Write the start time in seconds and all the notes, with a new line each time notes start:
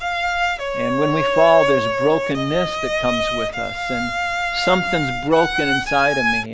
0.00 F5
0.59 C#5
2.34 D#5
3.52 F5
5.32 F#5
5.86 G#5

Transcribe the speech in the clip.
And when we fall, there's brokenness that comes with us, and something's broken inside of me.